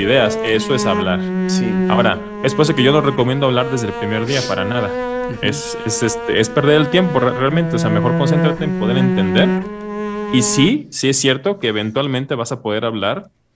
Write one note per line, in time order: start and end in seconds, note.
0.00 0.54 A3
0.56 1.05 G#3
1.05 2.11 F#3
2.11 3.19 G#3
3.20 4.28 A#3
4.28 5.34 B3
5.34 6.37 A#3
6.37 7.45 B3
7.49 8.56 E3
8.58 9.61 F#3
9.61 10.69 G#3